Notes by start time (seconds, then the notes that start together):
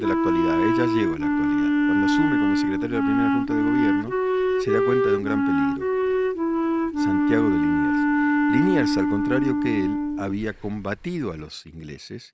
0.00 E4
1.17 D4
2.89 C#4
3.45 D4
4.07 F#4
4.64 G4
5.21 C#4
5.76 F#4
6.34 E4
6.91 D4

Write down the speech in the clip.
de la actualidad, ella llegó a la actualidad. Cuando asume como secretario de la primera Junta de Gobierno, se da cuenta de un gran peligro. Santiago de Liniers. Liniers, al contrario que él, había combatido a los ingleses.